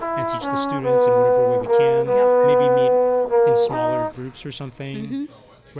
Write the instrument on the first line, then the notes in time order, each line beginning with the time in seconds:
trombone
0.00 E4
0.41 C#4
0.82 B3
1.65 A#3
2.05 B3
3.28 A#3
3.72 D#4